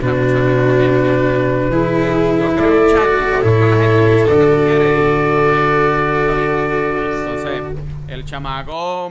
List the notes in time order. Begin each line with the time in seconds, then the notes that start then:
0.00 B2 D4 F#4 B4
1.68 E3 E4 G#4
2.56 A3 A4 D5
2.99 F#4
3.41 A2 E4 C#5
4.27 D3 F#4 D5